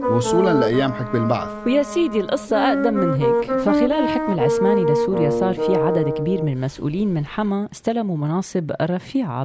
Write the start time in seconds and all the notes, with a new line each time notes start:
0.00 B3
0.22 A3
0.71 G#3
2.48 C#4
2.93 C4
3.19 A#3
3.47 C4
3.65 D4
3.90 D#4
4.37 A#3
5.09 A#2
5.55 D#3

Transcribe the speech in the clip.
وصولا لأيام حكم البعث. ويا سيدي القصة أقدم من هيك. فخلال الحكم العثماني لسوريا صار في عدد كبير من المسؤولين من حما استلموا مناصب رفيعة